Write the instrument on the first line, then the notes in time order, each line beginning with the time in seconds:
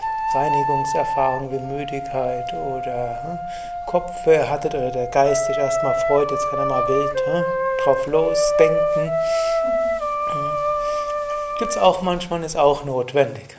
flute
0.00 A5
1.42 F5
5.23 E5
6.17 D5
7.13 C5
8.10 D5
9.04 E5
9.99 D5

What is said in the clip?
Reinigungserfahrungen wie Müdigkeit oder hm, Kopfweh hattet oder der Geist sich erstmal freut, jetzt kann er mal wild hm, drauf losdenken. Hm. Gibt es auch manchmal, ist auch notwendig.